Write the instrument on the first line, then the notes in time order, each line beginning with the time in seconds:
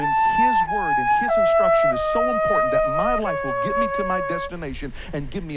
flute
0.00 A5
0.67 G#5
1.28 E5
1.92 D#5
3.23 C#5